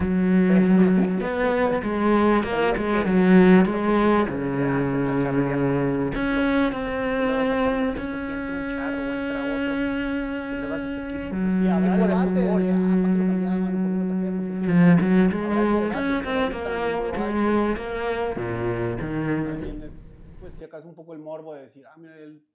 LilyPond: \new Staff \with { instrumentName = "cello" } { \time 4/4 \tempo 4 = 98 fis2 b4 gis4 | ais8 gis8 fis4 gis4 cis4~ | cis2 cis'4 c'4~ | c'4 cis'2.~ |
cis'2~ cis'8 fis4.~ | fis1 | f8 fis8 gis4 cis'8 c'8 ais4 | gis4 ais4 ais,4 dis4 | }